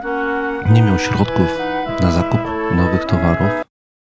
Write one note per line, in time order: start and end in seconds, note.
0.00 0.63 A#3
0.00 0.62 C#4
0.00 0.62 F#4
0.00 1.21 F#5
0.63 1.22 B3
0.63 1.24 D#4
0.63 2.43 B4
1.22 1.82 E3
1.22 1.55 E4
1.22 1.55 G#5
1.55 1.85 D#4
1.55 1.85 F#5
1.85 2.45 G#3
1.85 3.36 E4
1.85 2.44 E5
2.43 2.74 A3
2.43 3.04 A4
2.43 2.74 C#5
2.74 3.03 B3
2.74 3.06 D#5
3.03 3.34 C#4
3.03 3.63 G#4
3.03 3.63 E5
3.37 3.63 B3
3.37 3.63 D#4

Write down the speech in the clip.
nie miał środków na zakup nowych towarów